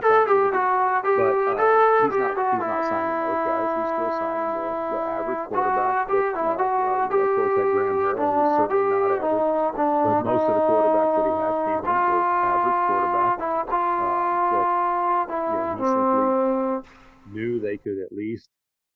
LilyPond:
\new Staff \with { instrumentName = "trombone" } { \time 4/4 \tempo 4 = 114 a'8 g'8 fis'4 g'4 a'4 | g'8 fis'8 e'2.~ | e'2~ e'8 fis'4 g'8 | e'8 fis'4 g'2 d'8~ |
d'8 g'4 dis'4 d'4 dis'8~ | dis'2~ dis'8 f'4.~ | f'4. e'8 f'2~ | f'4 e'4 c'2 | }